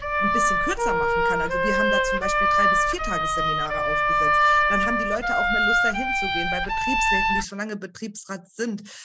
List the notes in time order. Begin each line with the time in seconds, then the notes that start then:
0.00 D5
0.77 A#4
1.48 C5
2.21 D5
2.98 D#5
3.69 D5
5.21 F5
5.93 G5
6.68 A5